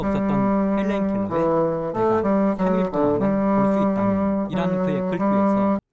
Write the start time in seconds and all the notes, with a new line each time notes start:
0.01 G3
1.28 E3
1.93 A3
2.22 G3
2.57 F#3
2.91 D3
3.19 G3
4.52 F#3
5.18 G3